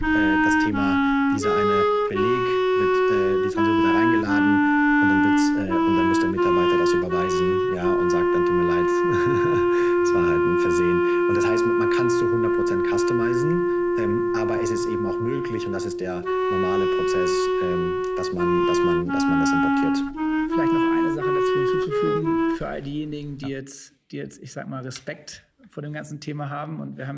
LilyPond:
\new Staff \with { instrumentName = "clarinet" } { \time 4/4 \tempo 4 = 85 dis'4 cis'4 gis'4 fis'4~ | fis'4 e'4 d'2 | e'4 f'4 fis'4 f'4~ | f'1~ |
f'1~ | f'2. fis'4~ | fis'2 f'4 cis'4~ | cis'8 dis'8 e'4 fis'4 gis'8 e'8 | }